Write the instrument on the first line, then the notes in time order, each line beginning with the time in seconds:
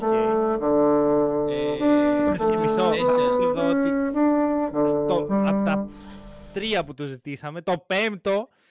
bassoon
0.00 A3
0.59 D3
1.78 D4
2.38 A3
2.97 B3
3.55 C#4
4.13 D4
4.71 D3
5.28 G3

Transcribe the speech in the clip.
Οκ. Ε, Πες και νούμερο μισό, να τέσσερα. πω εδώ ότι στο, από τα τρία που του ζητήσαμε, το πέμπτο